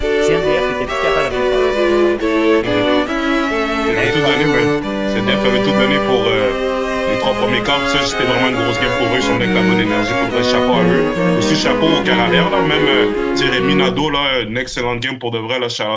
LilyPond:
<<
  \new Staff \with { instrumentName = "violin" } { \time 4/4 \tempo 4 = 137 d''2 e''4 d''4~ | d''4 cis''4 d''4 e''4~ | e''4 fis''2 d''4~ | d''2~ d''8 dis''4.~ |
dis''4. f''4 fis''4 f''8~ | f''4. fis''4 f''4 dis''8~ | dis''8 cis''2 b'4 ais'8 | b'8 ais'8 gis'4. fis'4. | }
  \new Staff \with { instrumentName = "violin" } { \time 4/4 a'4 b'4 cis''4 b'4~ | b'4 a'4 gis'8 fis'8 e'4 | a'2. b'4~ | b'2~ b'8 c''4.~ |
c''4. cis''4 dis''4 cis''8~ | cis''4 b'8 ais'4 b'8 cis''8 fis'8~ | fis'8 gis'4 dis'4. f'8 fis'8 | gis'8 fis'4. f'4 fis'4 | }
  \new Staff \with { instrumentName = "viola" } { \time 4/4 fis'2 g'4 fis'4 | f'4 e'4 d'4 cis'4~ | cis'4 d'2. | g'1~ |
g'8 gis'2.~ gis'8~ | gis'8 cis'4 dis'4. cis'8 b8~ | b4. ais4 b8 cis'8 dis'8 | f'16 dis'16 cis'8 dis'4 cis'8. b16 ais4 | }
  \new Staff \with { instrumentName = "cello" } { \time 4/4 d'4 b4 ais4 b8 a8 | gis4 a4 b4 cis'4 | a4 d'4 d4 g4~ | g2~ g8 c'4.~ |
c'8 gis4 cis'4 c'4 cis'8 | b8 ais8 gis8 fis4 gis8 ais8 b8~ | b8 f8 dis8 f8 g8 gis4 fis8 | f8 ais8 b8 gis8 cis'8 cis8 fis4 | }
>>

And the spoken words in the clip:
CNDF était plus capable de rien faire au quatrième quart. Mm Il avait tout donné, mais CNDF avait tout donné pour. Euh, les trois premiers quarts. Ça, c'était vraiment une grosse game pour eux. Ils sont avec la bonne énergie. Pour de chapeau à eux. Puis aussi, chapeau au quart. Là. Même euh, Rémi Nadeau, là, une excellente game pour de vrai.